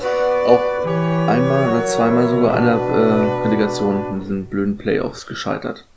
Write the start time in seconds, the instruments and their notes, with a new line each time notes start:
0.00 double bass B3, trombone F#4, horn B4, violin D5
0.84 double bass E3, trombone G4, violin C#5
1.66 double bass F#3, trombone F#4, horn A#4
2.09 trombone E4
2.50 double bass B2, trombone D4, horn F#4, violin B4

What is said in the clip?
Auch einmal oder zweimal sogar einer äh, Relegation in diesen blöden Playoffs gescheitert.